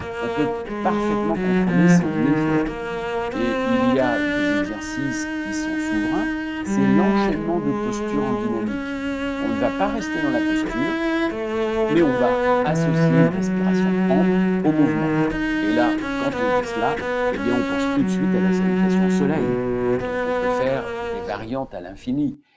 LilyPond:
\new Staff \with { instrumentName = "cello" } { \time 4/4 \tempo 4 = 90 ais4 gis4 fis8 f8 dis4 | ais4 c'4 d'4 dis'4~ | dis'2 g4 gis4~ | gis4 cis'2 dis'4 |
e'4 a4 b4 e4 | fis2 dis4 dis'4 | cis'8 b8 ais8 b8 cis'4 fis4~ | fis4 b,4 b4 ais4 | }